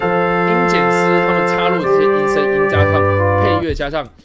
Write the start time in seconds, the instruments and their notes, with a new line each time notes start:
0.00 tuba F3, trombone A4, horn C5, trumpet F5
1.82 tuba G3, trombone G4, trumpet D5
2.72 tuba G2, horn B4
3.17 trombone F4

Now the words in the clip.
音剪师他们插入的这些音声音，加上配乐，加上